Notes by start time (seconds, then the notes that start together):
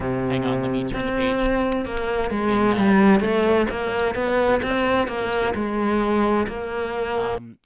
0.00 C3
0.93 C4
1.85 A#3
2.30 G#3
2.77 G3
3.20 A3
3.70 A#3
4.15 B3
4.62 C4
5.07 A#3
5.54 G#3
6.47 A#3